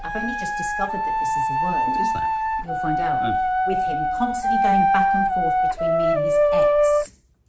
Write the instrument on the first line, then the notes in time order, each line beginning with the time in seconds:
flute
0.00 G#5
0.87 A5
2.65 F#5
4.41 G5
5.28 F#5
5.77 E5
6.15 D5